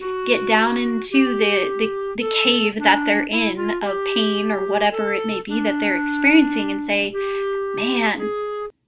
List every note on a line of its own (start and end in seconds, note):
0.00 1.09 F#4
1.09 2.18 G4
2.18 2.73 A4
2.77 3.29 D4
3.29 3.54 E4
3.54 3.82 F4
3.82 4.90 G4
4.90 5.44 A4
5.47 7.10 D4
7.10 8.15 G4
8.15 8.70 G#4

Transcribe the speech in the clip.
get down into the, the, the cave that they're in of pain or whatever it may be that they're experiencing and say, man,